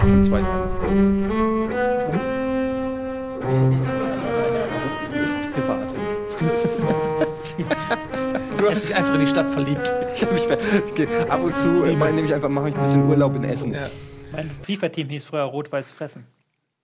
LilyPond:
\new Staff \with { instrumentName = "double bass" } { \time 4/4 \tempo 4 = 141 g4 fis4 g4 a4 | b4 c'2. | c4 c'4 ais4 dis'4 | d'4 c'4 gis4 ais4 |
dis2 dis'4 c'4 | gis4 cis'2 b4 | ais4 gis4 ais8 c'8 cis'4 | gis2 cis2 | }